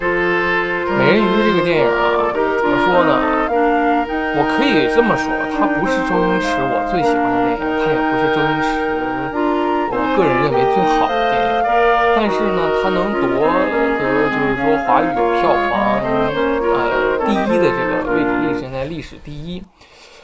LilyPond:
<<
  \new Staff \with { instrumentName = "flute" } { \time 4/4 \tempo 4 = 103 c''2. d''4 | ais'4 dis''4 f''4 g''4~ | g''2. f''4~ | f''4 g''2. |
ais''4 gis''4 g''4 f''4~ | f''4 dis''2.~ | dis''4 f''2 dis''4 | cis''4 c''8 cis''16 dis''16 c''4 ais'4 | }
  \new Staff \with { instrumentName = "oboe" } { \time 4/4 a'4. ais'8 c''4 ais'8. a'16 | ais'4. a'8 ais'2~ | ais'2 c''2 | ais'1~ |
ais'4 c''8 d''8 dis''2 | d''4 ais'2 gis'4~ | gis'2 cis''4. c''8~ | c''8 ais'4 a'16 g'16 a'4 f'4 | }
  \new Staff \with { instrumentName = "clarinet" } { \time 4/4 f'1 | g'8 f'8 dis'4 d'4 dis'4~ | dis'1 | d'4 dis'2. |
f'4 dis'8 f'8 g'8 dis'8 c''4 | ais'4 fis'4. f'8 dis'8 cis'8 | dis'8 c'8 cis'8 dis'8 f'4 ais8 c'8 | cis'8 f'8 fis'8 c'8 f'8 dis'8 d'4 | }
  \new Staff \with { instrumentName = "bassoon" } { \time 4/4 f4. g8 a8 f8 ais4 | dis'8 d'8 c'4 ais4 dis'4 | dis4 dis'8 d'8 c'8 ais8 gis4 | ais4 dis2. |
d'4 c'4 ais4 a4 | ais4 dis4 dis'8 cis'8 c'8 ais8 | c'8 gis8 cis'8 c'8 ais8 gis8 g8 a8 | ais4 dis4 f4 ais,4 | }
>>